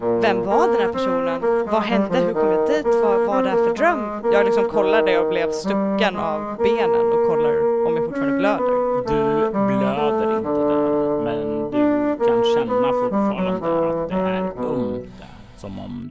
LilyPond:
\new Staff \with { instrumentName = "bassoon" } { \time 4/4 \tempo 4 = 128 ais,4 ais4 c'4 ais8 gis8 | g8 f8 dis4 ais4 c'8 ais8 | gis4 ais4 dis2 | g4 gis4 ais2~ |
ais4~ ais16 cis'4 b4 a8.~ | a16 g4 a4 d4.~ d16~ | d4 d'4 ais4 b4 | g8 fis8 e4 fis4 b,4 | }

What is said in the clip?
vem var den här personen? Vad hände? Hur kom jag dit? Vad var det här för dröm? Jag liksom kollade och blev stucken av benen och kollar om jag fortfarande blöder. Du blöder inte där, men du kan känna fortfarande att det är ömt där, som om